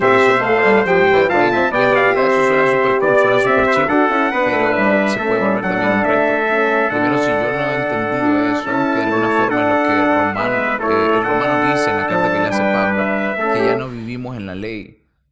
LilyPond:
<<
  \new Staff \with { instrumentName = "trumpet" } { \time 4/4 \tempo 4 = 139 e''4 f''4 g''4 a''4 | g''8 f''8 e''2 d''4 | e''4 fis''2 e''4~ | e''4 fis''4 e''2 |
fis''1 | a''2 fis''2 | e''4 cis''4 fis''2 | a''4 g''4 e''2 | }
  \new Staff \with { instrumentName = "trumpet" } { \time 4/4 c''2. f''8 e''8 | d''4 c''2 d''4~ | d''8 c''16 b'16 a'4 b'2 | a'1~ |
a'1~ | a'4 cis''4 a'2 | b'4 a'2.~ | a'4 b'2 a'8 g'8 | }
  \new Staff \with { instrumentName = "horn" } { \time 4/4 g'4 a'4 g'4 f'4 | g'1~ | g'4 fis'8 e'8 d'2 | cis'4 d'2 cis'4 |
d'1 | e'2 d'2 | b4 e'4 d'2~ | d'2. cis'4 | }
  \new Staff \with { instrumentName = "bassoon" } { \time 4/4 c'4 a8 g8 f8 e8 d8 c'8 | b4 c'2 b4 | c'4 d'8 cis'8 b8 a8 g4 | a8 g8 fis8 g8 a2 |
d2. d'4 | cis'4 a4 d'2 | gis4 a4 d2 | f4 g2 a4 | }
>>